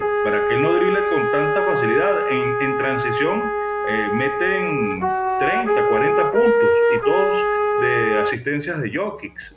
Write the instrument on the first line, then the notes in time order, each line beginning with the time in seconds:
trombone
0.00 G#4
5.00 F#4
5.66 G#4
6.33 A#4
7.02 G#4